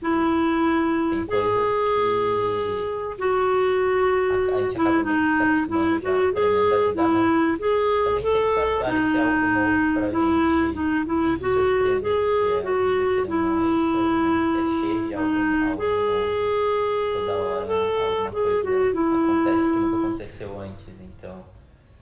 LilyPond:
\new Staff \with { instrumentName = "clarinet" } { \time 4/4 \tempo 4 = 95 e'2 gis'2~ | gis'4 fis'2~ fis'8 e'8 | dis'4 e'8 fis'8 gis'4 e'4 | gis'4 a'4 dis'2 |
e'4 dis'8 e'8 fis'4 gis'4 | fis'4 e'2. | dis'4 gis'2. | a'4 gis'8 fis'8 e'2 | }